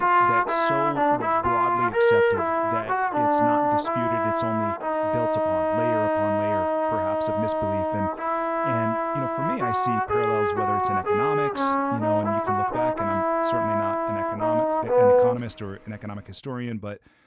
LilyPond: \new Staff \with { instrumentName = "trombone" } { \time 4/4 \tempo 4 = 125 f'4 e'4 d'8 e'8 f'4 | ais'4 e'4 fis'8 d'4. | e'2 dis'2~ | dis'1~ |
dis'4 e'2. | fis'4 gis'4 fis'4 gis'4 | cis'4 dis'8 e'8 fis'8 dis'8 e'4~ | e'2 dis'4 b4 | }